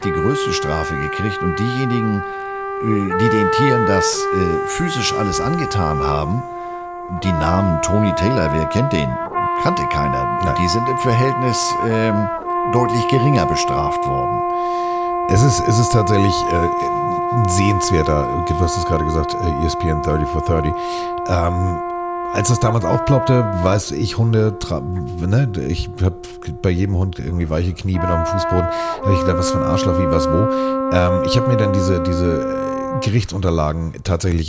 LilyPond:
\new Staff \with { instrumentName = "trombone" } { \time 4/4 \tempo 4 = 58 g'2. a'4 | g'2 f'4 e'4~ | e'4 f'2~ f'8 e'8 | f'1~ |
f'1~ | f'2 e'4 f'4~ | f'2. e'4 | c'1 | }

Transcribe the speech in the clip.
die größte Strafe gekriegt. Und diejenigen, äh, die den Tieren das äh, physisch alles angetan haben, die Namen Tony Taylor, wer kennt den? Kannte keiner. Nein. Die sind im Verhältnis ähm, deutlich geringer bestraft worden. Es ist, es ist tatsächlich äh, sehenswerter, du hast es gerade gesagt, ESPN 30 for 30. Ähm, als das damals aufploppte, weiß ich Hunde, ne, ich habe bei jedem Hund irgendwie weiche Knie, bin auf dem Fußboden, habe ich gedacht, was für ein Arschloch, wie was wo. Ähm, ich habe mir dann diese diese äh, Gerichtsunterlagen tatsächlich